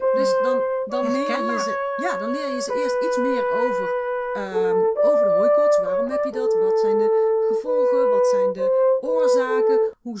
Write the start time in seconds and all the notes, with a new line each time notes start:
0.00 C5
0.89 C#5
2.68 B4
4.52 A4
4.96 D5
5.85 C#5
6.10 D5
6.33 A4
7.64 B4
8.57 C5
9.04 B4
9.46 A4